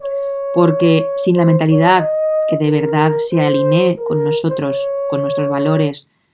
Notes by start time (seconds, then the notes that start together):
0.00 C#5
1.32 C5
1.68 C#5
1.97 D#5
2.64 A#4
3.30 C5
3.97 A#4
4.47 C5
4.60 C#5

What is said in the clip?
Porque sin la mentalidad que de verdad se alinee con nosotros, con nuestros valores,